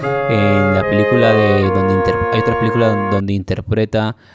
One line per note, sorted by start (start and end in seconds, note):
0.00 0.80 C#3
0.00 1.21 G#4
0.00 0.81 C#5
0.00 0.81 F5
0.80 1.61 G#3
0.80 1.62 C5
0.80 1.62 D#5
1.21 1.61 F#4
1.61 3.20 A#3
1.61 3.20 F4
1.61 3.20 A#4
1.61 3.20 C#5